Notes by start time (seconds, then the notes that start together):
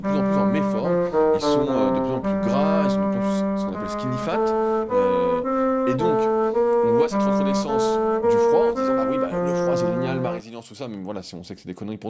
0.02 G3
0.82 F3
1.11 D#3
1.40 D3
1.65 C3
2.22 G3
3.72 G#3
4.30 A3
4.88 B3
5.43 C4
5.97 A3
6.53 A#3
7.10 G3
7.66 A3
8.21 A#3
8.73 C4
9.30 F3